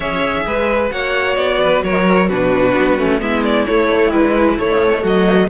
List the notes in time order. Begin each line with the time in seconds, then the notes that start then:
0.00 C#4 G#4 C#5 E5
0.45 G#3 B4
0.90 A#3 F#4 C#5 F#5
1.35 B3 D5
1.61 B4
1.83 F#3 A#4 C#5
2.28 B2 D4 F#4 B4
2.75 B3
2.98 A3 C#4
3.19 G#3 B3 E4 E5
3.44 D5
3.65 A3 C#5
4.12 E3 G#3 B4
4.56 A3 C#5
5.01 F#3 F#4 D#5